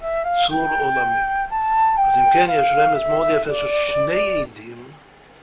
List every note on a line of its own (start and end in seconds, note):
0.00 0.23 E5
0.23 0.48 F5
0.50 1.49 G5
1.49 1.97 A5
1.97 2.46 G5
2.46 2.95 F5
2.95 3.44 E5
3.48 4.46 D5